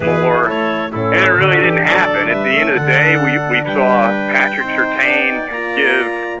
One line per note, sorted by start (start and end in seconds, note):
0.00 0.46 E3
0.00 0.92 E4
0.00 0.45 G#4
0.00 0.44 B4
0.45 0.93 A3
0.45 0.91 A4
0.45 0.92 C#5
0.91 1.36 A2
0.91 1.36 C#4
0.91 1.37 E4
0.91 1.83 A4
1.36 1.58 D3
1.36 2.50 D4
1.36 1.62 F#4
1.61 1.84 E3
1.61 1.84 G4
1.83 2.29 F#3
1.83 2.29 A4
1.83 2.27 D5
2.27 2.51 G3
2.27 2.52 B4
2.27 2.73 E5
2.51 2.74 A3
2.51 2.76 C#4
2.51 3.64 A4
2.73 3.65 D3
2.73 4.59 D4
2.73 3.65 F#5
3.64 4.56 G3
3.64 4.55 B4
3.64 5.49 G5
4.57 5.02 C4
4.57 5.01 D#4
4.57 5.02 C5
5.01 5.48 B3
5.01 5.24 D4
5.01 6.39 D5
5.25 5.48 D#4
5.48 6.39 A#3
5.48 6.39 F4
5.48 6.39 A#5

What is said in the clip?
more and it really didn't happen. At the end of the day we we saw patrick surtain give